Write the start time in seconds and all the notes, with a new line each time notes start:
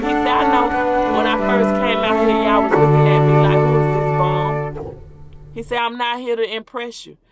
0.00 D4 A4 F#5
0.36 C#4
0.72 B3 B4
1.06 A3
1.36 G3 E5
2.04 A3 C#4 A4
2.69 D3 F#4 D5